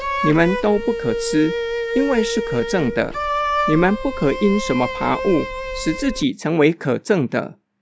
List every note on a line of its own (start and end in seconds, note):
0.00 0.31 C#5
0.33 0.63 B4
0.63 3.11 A#4
3.13 3.74 D5
3.74 6.22 C5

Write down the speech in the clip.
你们都不可吃，因为是可憎的。你们不可因什么爬物使自己成为可憎的，